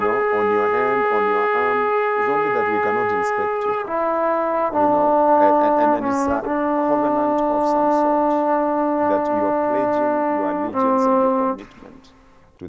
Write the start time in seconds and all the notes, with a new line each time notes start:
0.00 G#4
3.87 E4
4.72 D4
6.00 C#4
6.45 D4
10.72 C4